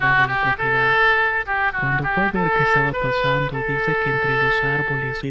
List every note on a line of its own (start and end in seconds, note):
0.00 0.27 F#4
0.27 0.56 G4
0.58 1.45 A4
1.46 1.72 G4
1.72 2.01 F#4
2.03 2.32 G4
2.34 2.92 A4
2.93 3.51 B4
3.53 5.24 A4